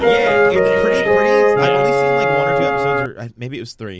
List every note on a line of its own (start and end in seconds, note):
0.00 0.26 A#3
0.00 0.26 A#4
0.00 1.06 C#5
0.00 0.53 F5
0.26 0.52 G#3
0.26 0.51 G#4
0.53 1.04 F#3
0.53 1.05 A#4
0.53 1.56 D#5
1.05 1.55 G#3
1.05 3.06 G#4
1.05 1.55 C5
1.55 2.58 C#3
1.55 3.06 C#5
1.55 3.06 F5
2.58 3.06 C#4